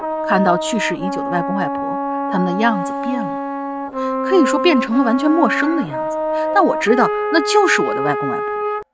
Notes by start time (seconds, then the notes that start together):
0.00 D#4
0.97 C#4
3.92 C4
4.89 C#4
5.88 D#4
6.85 G#4